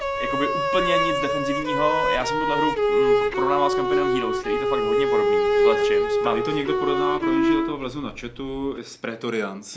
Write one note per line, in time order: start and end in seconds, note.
0.00 1.64 C#5
1.64 2.20 B4
2.21 2.76 A#4
2.76 3.31 G#4
3.33 4.43 F#4
4.43 6.65 G#4
6.66 7.20 F#4
7.20 7.76 E4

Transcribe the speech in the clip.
jakoby úplně nic defenzivního. Já jsem tuhle hru mm, porovnával s Campaign Heroes, který je to fakt hodně podobný v Last Champs. Tady to někdo porovnává, promiň, že do toho vlezu na chatu, s Pretorians.